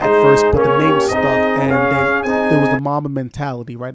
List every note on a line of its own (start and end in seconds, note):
0.00 0.53 G#3
0.00 0.54 D#4
0.00 0.85 G#4
0.00 0.56 C5
0.53 1.09 A#3
0.53 1.11 C#4
0.53 1.07 C#5
0.85 1.12 G4
1.07 1.66 C4
1.07 1.69 D#4
1.07 2.79 G#4
1.07 1.63 D#5
1.68 2.23 C#4
1.68 2.26 C#4
1.68 2.23 F5
2.23 2.79 C4
2.23 2.79 D#4
2.23 2.79 G#5